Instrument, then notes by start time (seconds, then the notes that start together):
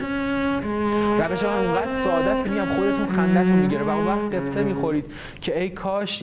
cello
0.00 C#4
0.62 G#3
1.25 A#3
1.83 C4
2.48 C#4
3.08 F#3
3.70 G#3
4.30 C#3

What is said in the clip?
روش من اونقدر ساده است که میگم خودتون خندتون می‌گیره و اون وقت قبطه می‌خورید که ای کاش